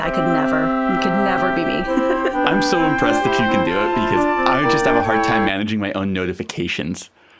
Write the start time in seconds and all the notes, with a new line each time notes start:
0.00 C4 G4 E5
0.94 C3
1.83 C4 E4 C5
2.29 B3 D4 G5
2.75 C4 E4 C5
2.99 D4 F4
3.20 E4 G4
3.45 C4 E4
3.65 F4 A5
3.91 E4
4.14 D4 D5
4.36 C4
4.60 A#3 E4 G5
4.81 D4
5.03 A3 C#5
5.09 E4